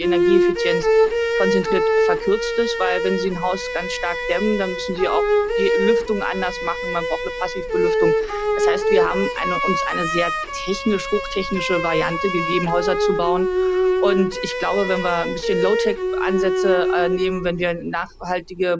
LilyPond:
\new Staff \with { instrumentName = "viola" } { \time 4/4 \tempo 4 = 109 f'4 ais'8 a'8 ais'4 a'4 | ais'2 b'2~ | b'4 gis'4 ais'4 b'4~ | b'2 a'4 gis'4 |
a'8 b'8 cis''4 dis''4 cis''4~ | cis''4 c''4 cis''4 gis'4 | fis'2 b'2 | ais'4 fis'2. | }